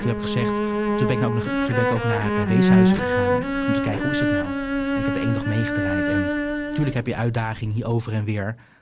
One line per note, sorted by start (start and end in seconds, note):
0.00 1.45 G#3
1.45 1.70 C#4
1.71 1.96 B3
1.96 2.21 A#3
2.22 2.46 G#3
2.46 2.96 F#3
2.98 3.42 B3
3.42 3.92 C#4
3.98 4.44 D4
4.44 5.43 C#4
5.43 6.91 D4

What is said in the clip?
Toen heb ik gezegd, toen ben ik, ook, nog, toen ben ik ook naar uh, weeshuizen gegaan hè, om te kijken hoe is het nou. En ik heb er één dag meegedraaid. En natuurlijk heb je uitdaging hier over en weer.